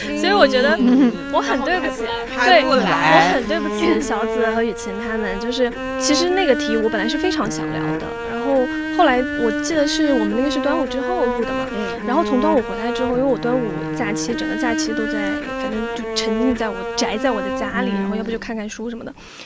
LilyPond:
\new Staff \with { instrumentName = "cello" } { \time 4/4 \tempo 4 = 105 gis2 cis'4 c'8 ais8 | c'4 cis'4 gis4 a4 | ais2 c'4 d'4 | dis'4 dis4 ais4 dis'4 |
d'4 dis'4 c'4 b4 | c'8 ais8 gis4 ais4 dis4~ | dis4 dis'4 d'4 c'8 ais8 | a4 ais4 c'4 g4 | }